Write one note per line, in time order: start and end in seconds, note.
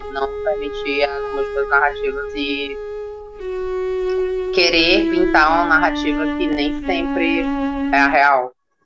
0.00 3.39 G#4
3.39 4.76 F#4
4.76 5.44 E4
5.48 6.82 D4
6.82 8.16 C#4